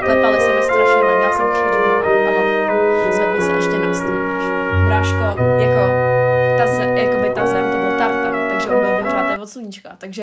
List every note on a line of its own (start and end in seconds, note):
0.00 0.67 G4
0.00 1.35 C5
0.00 0.68 D#5
0.06 0.37 C4
0.37 0.71 A#3
0.68 1.37 A3
0.68 2.03 F4
0.68 1.02 F5
1.02 1.35 D#5
1.35 1.70 A#3
1.35 2.69 A#4
1.35 2.02 D5
1.70 2.04 G#3
2.02 2.68 G3
2.02 3.37 D#4
2.02 2.68 D#5
2.68 3.01 G#3
2.68 4.00 G#4
2.68 3.99 B4
3.03 3.36 F#3
3.36 4.02 F3
3.36 5.35 C#4
3.99 9.33 F#4
3.99 5.33 A#4
4.06 4.70 F#3
4.70 5.37 F#2
5.35 6.70 B2
5.35 7.35 B3
5.35 7.36 D#5
6.70 7.37 B3
7.37 8.67 A#3
7.37 8.68 C#4
7.37 8.32 F#5
8.32 8.66 E5
8.67 9.34 B3
8.67 9.01 B3
8.67 9.02 D#5
9.03 9.36 C#4
9.03 9.36 E5